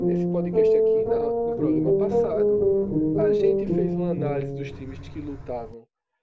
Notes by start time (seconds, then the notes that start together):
0.00 F3
0.53 A3
1.05 A#3
1.59 D#3
1.84 G3
2.10 A#3
2.33 G#3
2.59 G3
2.91 D#3
3.14 G#3
3.39 G3
3.68 F3
4.16 C#3